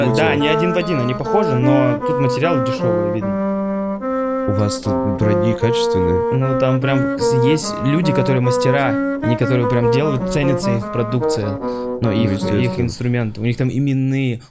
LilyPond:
\new Staff \with { instrumentName = "bassoon" } { \time 4/4 \tempo 4 = 150 a,4 a4 gis4 a4 | d'4 b4 c'4 f4 | g2 c'2 | c4 f4 ais2 |
c'4 cis'4 ais4 gis4 | fis4 b4 cis'4 dis'8 cis'8 | b8 ais8 gis8 fis8 f8 g8 gis4 | dis8 cis8 b,4 cis4 fis4 | }